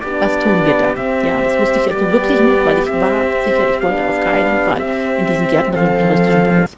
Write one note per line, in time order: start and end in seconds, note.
0.00 0.96 B3
0.00 0.97 D4
0.00 5.72 G4
0.00 0.95 D5
0.96 1.92 C4
0.96 1.91 C4
0.96 1.89 E5
1.89 2.86 G3
1.89 2.87 B3
1.89 2.84 D5
2.85 3.81 C4
2.85 3.82 C4
2.85 3.80 E5
3.80 4.77 B3
3.80 4.77 D4
3.80 4.75 F5
4.77 5.72 C4
4.77 6.66 C4
4.77 5.73 E5
5.72 6.66 F3
5.72 6.66 A4
5.72 6.66 F5